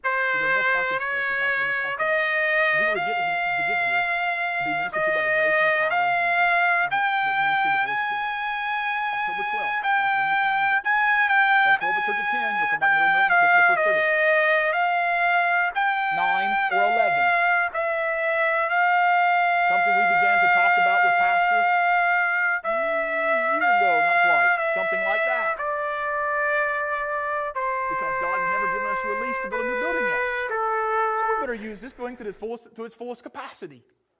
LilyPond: \new Staff \with { instrumentName = "trumpet" } { \time 4/4 \tempo 4 = 61 c''4 cis''4 dis''4 f''4~ | f''4 dis''4 f''4 g''4 | gis''2 g''4 gis''8 g''8 | gis''4 g''8 f''8 dis''4 f''4 |
g''4 f''4 e''4 f''4~ | f''2. e''4 | f''4 e''4 d''2 | c''2 b'4 a'4 | }